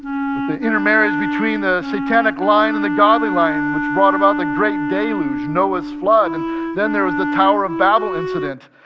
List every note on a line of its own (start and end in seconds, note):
0.00 0.58 C#4
0.58 1.75 D4
1.78 2.36 C#4
2.36 6.18 D4
6.19 6.78 E4
6.78 7.64 D4
7.64 7.92 E4
7.92 8.51 F#4